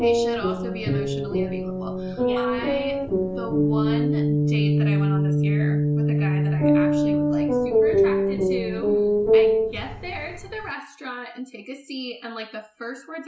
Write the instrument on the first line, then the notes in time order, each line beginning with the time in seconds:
tuba
0.00 A#3
0.41 F#3
0.86 C#3
1.33 F#3
2.17 B3
2.63 C#4
3.10 F#3
3.49 D3
6.61 D4
7.48 B3
7.70 A3
7.92 G3
8.37 F#3
8.81 G#3
9.26 A3